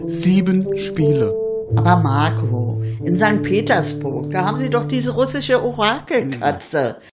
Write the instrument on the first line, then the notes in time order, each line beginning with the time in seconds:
tuba
0.00 E3
0.32 F#3
0.64 G3
0.99 A3
1.70 A2
3.00 D3